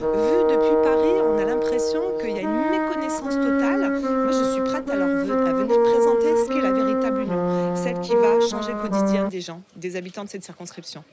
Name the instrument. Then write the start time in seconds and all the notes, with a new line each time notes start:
bassoon
0.00 D#3
2.41 D#4
3.23 C#4
4.01 C4
4.86 C#4
5.27 C4
5.67 A#3
6.46 C4
7.26 F3
8.07 A#3
8.50 G#3
8.89 G3